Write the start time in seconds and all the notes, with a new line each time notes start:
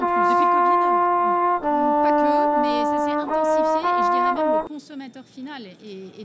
0.00 F4
1.61 D4
3.29 D#4
3.82 F4
4.36 D#4